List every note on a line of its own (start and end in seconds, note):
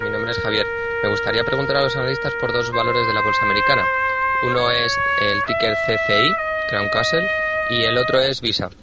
0.00 2.72 A#4
2.72 4.54 C5
4.54 5.45 C#5
5.47 6.37 E5
6.37 8.19 D#5